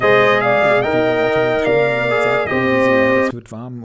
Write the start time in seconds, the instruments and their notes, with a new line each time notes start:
0.00 tuba G#3, trombone G#4, horn C5, trumpet D#5
0.40 horn D5, trumpet F5
0.81 tuba D#4, trombone A#4, horn D#5, trumpet G5
1.65 tuba A#3, horn D5, trumpet F5
2.10 trombone G#4
2.46 tuba C4, trombone G4, horn C5, trumpet D#5